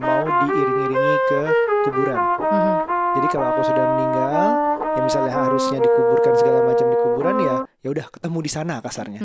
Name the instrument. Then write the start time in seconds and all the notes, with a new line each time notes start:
trombone
0.02 D#4
0.26 F4
0.47 G4
0.93 C5
1.45 A#4
1.67 G#4
1.92 G4
2.14 F4
2.41 D#4
2.87 F4
3.39 D#4
4.30 D4
4.83 D#4
5.30 C4
5.76 A#3
7.22 C4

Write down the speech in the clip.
mau diiring-iringi ke kuburan Mhm. jadi kalau aku sudah meninggal, ya misalnya harusnya dikuburkan segala macam di kuburan ya, ya udah ketemu di sana kasarnya.